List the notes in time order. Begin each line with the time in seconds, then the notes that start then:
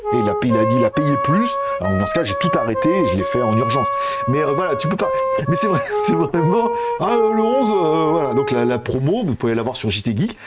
0.00 G#4
0.48 C5
0.91 C#5
1.81 D#5
2.25 C#5
2.72 C5
3.17 C#5
4.98 C5
5.43 C#5
5.85 G#4
6.33 A#4
7.04 G#4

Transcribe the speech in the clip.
Et il a, dit, il a payé plus. Dans ce cas, j'ai tout arrêté et je l'ai fait en urgence. Mais euh, voilà, tu peux pas. Mais c'est vrai, c'est vraiment. Ah, le 11, euh, voilà. Donc, la, promo, vous pouvez l'avoir sur JT Geek.